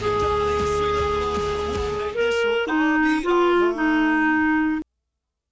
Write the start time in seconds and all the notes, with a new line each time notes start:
0.00 G#4
2.15 A#4
2.67 D#4
3.22 F4
3.74 D#4